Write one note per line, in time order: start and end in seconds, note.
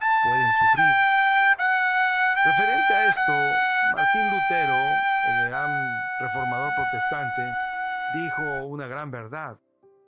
0.00 0.76 A5
0.76 1.55 G5
1.58 2.36 F#5
2.36 3.15 G5
3.15 3.94 F#5
3.96 5.51 G5
5.51 8.65 F#5